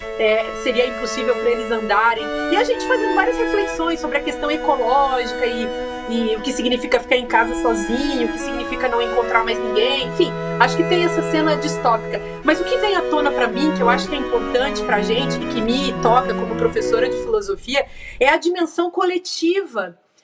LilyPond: <<
  \new Staff \with { instrumentName = "violin" } { \time 4/4 \tempo 4 = 111 e''1 | fis''4 a''4 gis''4 fis''4~ | fis''1~ | fis''4. gis''2~ gis''8~ |
gis''8 fis''8 e''8 dis''4 e''4.~ | e''2. fis''4 | dis''4 cis''4 dis''2 | cis''8 dis''16 e''16 cis''2 b'4 | }
  \new Staff \with { instrumentName = "violin" } { \time 4/4 cis''1 | d''4 b'2.~ | b'1~ | b'2.~ b'8 cis''8~ |
cis''4. b'2~ b'8~ | b'2. cis''4 | b'4 ais'8 gis'8 fis'4 gis'4~ | gis'8 e'8 fis'4. e'8 dis'4 | }
  \new Staff \with { instrumentName = "viola" } { \time 4/4 a'1~ | a'4 fis'4 e'4 dis'4~ | dis'1~ | dis'4. e'2~ e'8~ |
e'8 fis'2 gis'4.~ | gis'2. fis'4~ | fis'4. e'8 dis'8 cis'8 b4~ | b2 ais4 fis4 | }
  \new Staff \with { instrumentName = "cello" } { \time 4/4 a1 | d'4 dis'4 e'4 b4~ | b1~ | b4. e'4 dis'4 cis'8 |
b8 ais4 b4 e4.~ | e2. ais4 | b4 fis4 b8 ais8 gis8 fis8 | e8 cis8 fis8 e8 fis8 e,8 b,4 | }
>>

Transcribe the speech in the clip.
é, seria impossível para eles andarem. E a gente fazendo várias reflexões sobre a questão ecológica e, e o que significa ficar em casa sozinho, o que significa não encontrar mais ninguém, enfim, acho que tem essa cena distópica. Mas o que vem à tona para mim, que eu acho que é importante para a gente e que me toca como professora de filosofia, é a dimensão coletiva